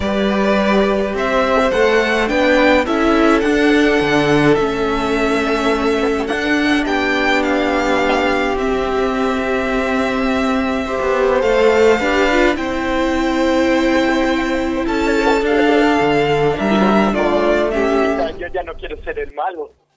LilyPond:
<<
  \new Staff \with { instrumentName = "violin" } { \time 4/4 \tempo 4 = 105 d''2 e''4 fis''4 | g''4 e''4 fis''2 | e''2. fis''4 | g''4 f''2 e''4~ |
e''1 | f''2 g''2~ | g''2 a''4 f''4~ | f''4 e''4 d''4 e''4 | }
  \new Staff \with { instrumentName = "violin" } { \time 4/4 b'2 c''2 | b'4 a'2.~ | a'1 | g'1~ |
g'2. c''4~ | c''4 b'4 c''2~ | c''2 a'2~ | a'4 ais'4 f'4 g'4 | }
  \new Staff \with { instrumentName = "viola" } { \time 4/4 g'2. a'4 | d'4 e'4 d'2 | cis'2. d'4~ | d'2. c'4~ |
c'2. g'4 | a'4 g'8 f'8 e'2~ | e'2. d'4~ | d'2. cis'4 | }
  \new Staff \with { instrumentName = "cello" } { \time 4/4 g2 c'4 a4 | b4 cis'4 d'4 d4 | a2. d'4 | b2. c'4~ |
c'2.~ c'16 b8. | a4 d'4 c'2~ | c'2 cis'4 d'4 | d4 g4 a2 | }
>>